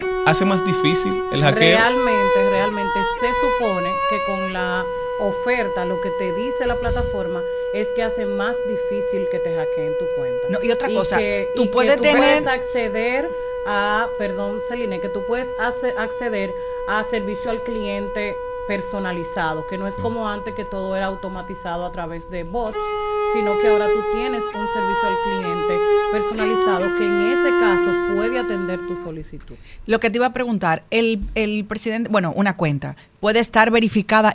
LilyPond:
\new Staff \with { instrumentName = "violin" } { \time 4/4 \tempo 4 = 66 fis'2 b'4 ais'8 b'8 | cis''4 b'2.~ | b'1~ | b'1~ |
b'1~ | b'1~ | b'4 gis'2 ais'4 | gis'4 fis'8 f'2~ f'8 | }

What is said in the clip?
hace más difícil el hackeo. Realmente, realmente se supone que con la oferta, lo que te dice la plataforma es que hace más difícil que te hackeen tu cuenta. No, y otra cosa, que- tú y que puedes tú tener- puedes acceder a, perdón, Celine, que tú puedes ace- acceder a servicio al cliente personalizado, que no es como antes que todo era automatizado a través de bots, sino que ahora tú tienes un servicio al cliente personalizado que en ese caso puede atender tu solicitud. Lo que te iba a preguntar, el, el presidente, bueno, una cuenta, ¿puede estar verificada